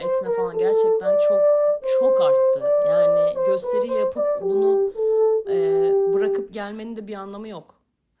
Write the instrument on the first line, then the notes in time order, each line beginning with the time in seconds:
horn
0.00 C5
0.25 A#4
0.53 A4
1.02 D5
1.82 C5
2.60 D5
3.35 C5
3.62 B4
3.88 C5
4.15 D5
4.41 G4
4.94 A4
5.45 G4